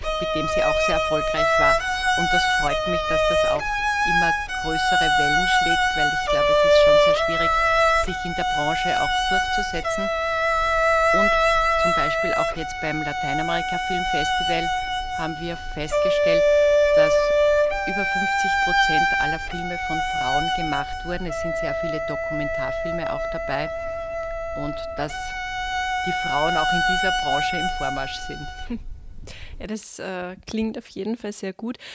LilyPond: \new Staff \with { instrumentName = "violin" } { \time 4/4 \tempo 4 = 67 dis''4. e''8 fis''4 dis''4 | gis''4 fis''2 d''4 | e''4 fis''2 e''4~ | e''2 fis''2~ |
fis''4.~ fis''16 d''2 g''16~ | g''4.~ g''16 fis''2 e''16~ | e''1 | fis''1 | }